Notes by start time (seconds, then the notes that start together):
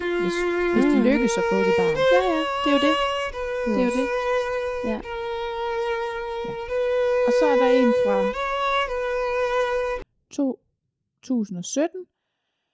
0.00 F4
1.12 A#4
1.95 C5
2.20 C#5
3.32 B4
5.03 A#4
6.68 B4
8.33 C#5
8.88 B4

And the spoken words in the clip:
hvis, hvis mm. Mhm. de lykkes at få det barn. ja, ja, det er jo det. Det er jo også- det. Ja. Og så er der en fra 2017,